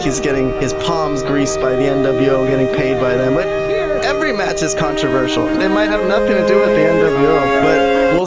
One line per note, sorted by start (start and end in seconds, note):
0.00 4.80 D#3
0.00 5.95 G4
0.00 5.94 A#4
0.00 7.10 D#5
4.80 5.93 D#4
5.93 7.07 G#3
5.93 8.19 G#4
5.93 7.06 C5
7.06 8.19 C#4
7.06 7.63 C#5
7.12 8.19 F5
7.63 8.19 C5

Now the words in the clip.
he's getting his palms greased by the NWO, getting paid by them. But every match is controversial. It might have nothing to do with the NWO, but we'll